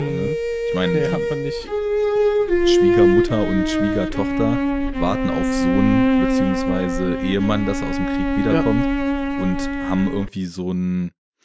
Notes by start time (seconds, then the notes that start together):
0.00 A#4
1.67 G#4
2.48 F4
3.28 D#4
4.13 C#4
4.92 C4
7.37 C#4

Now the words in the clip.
Mhm. Ne? Ich meine, nee, hat man nicht. Schwiegermutter und Schwiegertochter warten auf Sohn beziehungsweise Ehemann, dass er aus dem Krieg wiederkommt. und haben irgendwie so ein,